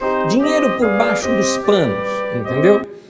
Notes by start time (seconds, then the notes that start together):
0.00 C4 D#4 G4 C5
0.39 G4 C5 D#5
0.81 B3 G#4 D5 F5
1.21 C4 G4 C5 D#5
1.63 G3 B4 D5
2.44 C4 C5 D#5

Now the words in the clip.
dinheiro por baixo dos panos, entendeu?